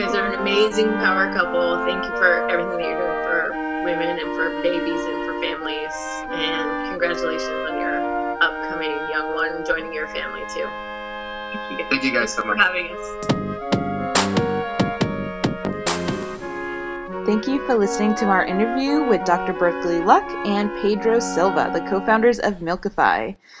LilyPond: <<
  \new Staff \with { instrumentName = "flute" } { \time 4/4 \tempo 4 = 86 d''8 c''8 ais'4 c''4 d''4 | dis''4 g''4 ais''2 | g''2 dis''4 f''4 | g''2 gis''2~ |
gis''2~ gis''8 dis''4 f''8~ | f''8 fis''8 f''8 dis''2 cis''8~ | cis''4. fis''4 f''8 fis''4 | gis''2 fis''2 | }
  \new Staff \with { instrumentName = "oboe" } { \time 4/4 f'4 g'4 f'2 | g'4 ais'2.~ | ais'8 c''8 d''4 c''4. ais'8~ | ais'2 c''2~ |
c''2.~ c''8 cis''8~ | cis''2~ cis''8 c''4 gis'8~ | gis'8 ais'8 b'8 cis''4 gis'8 cis''8 ais'8 | b'8 cis''16 dis''16 cis''8 b'8 ais'2 | }
  \new Staff \with { instrumentName = "clarinet" } { \time 4/4 ais8 c'8 d'4 c'4 ais4~ | ais4 dis'4 f'8 dis'8 f'4 | dis'4 d'4 g'4 f'4 | dis'1~ |
dis'2~ dis'8 gis'4.~ | gis'8 ais'2 gis'8 fis'8 f'8~ | f'8 fis'4 cis'8 dis'8 f'8 cis'8 fis'8~ | fis'4 f'4 cis'2 | }
  \new Staff \with { instrumentName = "bassoon" } { \time 4/4 ais8 a8 g4 a4 ais4 | dis4 dis'4 d'2 | dis'4 b4 c'4 d'4 | dis'4 dis4 gis2~ |
gis2.~ gis8 cis'8 | c'8 ais8 gis8 fis4 gis4 cis8~ | cis8 fis8 gis8 ais8 b8 cis'8 ais8 fis8 | cis'4 cis4 fis2 | }
>>